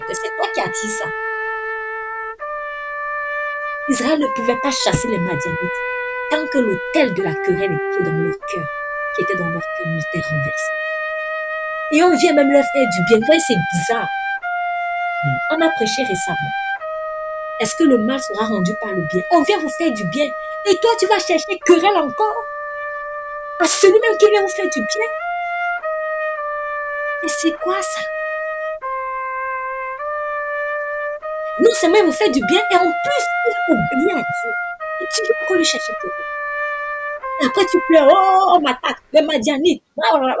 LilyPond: \new Staff \with { instrumentName = "trumpet" } { \time 4/4 \tempo 4 = 50 a'2 d''4. c''8 | b'2 g'4 d''4 | dis''2 f''4 g''4 | f''4 g''4 dis''2~ |
dis''2 d''2 | dis''4 f''8 dis''8 d''4 dis''4 | c''4 d''4 dis''4 f''4~ | f''4 dis''4 d''4 c''4 | }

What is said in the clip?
cœur. C'est toi qui as dit ça. Israël ne pouvait pas chasser les Madianites tant que l'autel de la querelle était dans leur cœur, qui était dans leur cœur, n'était renversé. Et on vient même leur faire du bien. Vous voyez, c'est bizarre. Hmm. On a prêché récemment. Est-ce que le mal sera rendu par le bien? On vient vous faire du bien. Et toi, tu vas chercher querelle encore? À celui-même qui vient vous faire du bien? Mais c'est quoi ça? Non seulement il vous fait du bien, et en plus, il obéit à Dieu. Et tu viens encore lui chercher querelle. Et après, tu pleures, oh, on m'attaque, les Madianites.